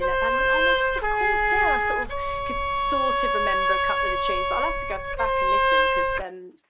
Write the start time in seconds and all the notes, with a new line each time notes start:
0.00 C5
1.01 G#4
2.09 C#5
5.17 C5